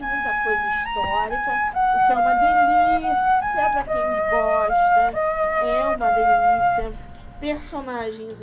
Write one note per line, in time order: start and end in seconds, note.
0.00 0.85 G#5
0.85 1.27 A#5
1.29 1.72 G#5
1.73 2.15 F#5
2.15 3.00 F5
3.01 3.41 F#5
3.41 3.83 G#5
3.86 4.69 D#5
4.69 5.11 F5
5.12 5.97 D#5
5.99 6.84 F5